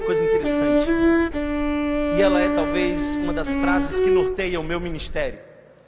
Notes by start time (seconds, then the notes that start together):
0.00 A4
0.43 D4
0.86 E4
1.33 D4
3.44 C#4
3.91 F#4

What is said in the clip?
coisa interessante, e ela é talvez uma das frases que norteia o meu ministério.